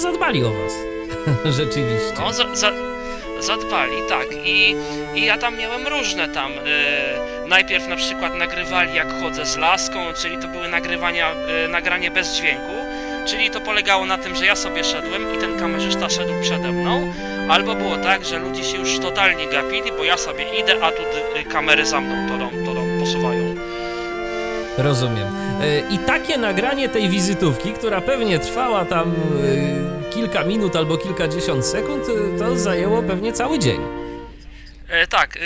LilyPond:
<<
  \new Staff \with { instrumentName = "violin" } { \time 4/4 \tempo 4 = 56 c''4 e''2 cis''4 | fis''2 d''4 e''4~ | e''2 d''4 g''4~ | g''4 e''2 a''4 |
g''8 f''8 e''2 f''4 | g''4 a''4 f''4 g''4~ | g''2 f''4 dis''4 | d''8 c''2~ c''8 ais'4 | }
  \new Staff \with { instrumentName = "violin" } { \time 4/4 a'4 b'8 a'8 b'4 a'4~ | a'2 g'2~ | g'1~ | g'2 c''2 |
b'4 g'4 c''2 | ais'4 a'4 d''2 | c''2. a'4 | ais'2 a'4 f'4 | }
  \new Staff \with { instrumentName = "viola" } { \time 4/4 e'2 b4 e'4 | d'2. c'4~ | c'2. d'4~ | d'4 c'8 d'8 e'4 a'8 f'8 |
d'4 c'4 g'4 a'4 | e'4 f'2. | e'8 d'8 e'4 f'2~ | f'4 g'4 f'8 dis'8 d'4 | }
  \new Staff \with { instrumentName = "cello" } { \time 4/4 a4 gis2 a4 | d4 d'4 b4 c'4 | c4 c'2 b4~ | b4 c'8 b8 a8 g8 f4 |
g4 c4 c'8 ais8 a8 ais8 | a8 g8 f4 ais8 a8 ais8 g8 | c'8 ais8 c'8 ais8 a4 f4 | ais4 dis4 f4 ais,4 | }
>>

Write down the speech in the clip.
zadbali o was. Rzeczywiście. No, za, za, zadbali, tak. I, I ja tam miałem różne tam. Yy, najpierw na przykład nagrywali jak chodzę z laską, czyli to były nagrywania, yy, nagranie bez dźwięku, czyli to polegało na tym, że ja sobie szedłem i ten kamerzysta szedł przede mną, albo było tak, że ludzie się już totalnie gapili, bo ja sobie idę, a tu yy, kamery za mną to dom, to dom posuwają. Rozumiem. I takie nagranie tej wizytówki, która pewnie trwała tam kilka minut albo kilkadziesiąt sekund, to zajęło pewnie cały dzień. E, tak,